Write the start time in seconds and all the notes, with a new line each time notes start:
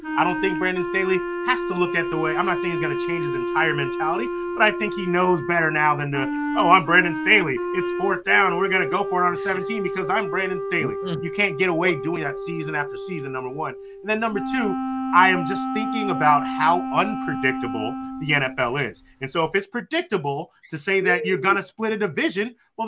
0.00 D#4
0.72 F4
6.11 D4
6.81 D#4
7.52 F4
8.21 G4
14.30 C4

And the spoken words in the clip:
I don't think Brandon Staley has to look at the way. I'm not saying he's going to change his entire mentality, but I think he knows better now than to, oh, I'm Brandon Staley. It's fourth down, we're going to go for it on a 17 because I'm Brandon Staley. Mm-hmm. You can't get away doing that season after season, number one. And then number two, I am just thinking about how unpredictable the NFL is. And so if it's predictable to say that you're going to split a division, well,